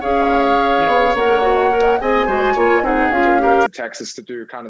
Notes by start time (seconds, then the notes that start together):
0.00 C#4 G#4 C#5 F5
0.86 B3
1.14 A#3 A#4 F#5
1.41 F#4
1.70 A#4
2.00 C4 G#4 D#5 G#5
2.26 G#3 F#4 C5
2.53 A#3 F4 C#5
2.82 C4 D#4 G#4 F#5
3.09 C#4 F4 F5
3.38 G4 A#4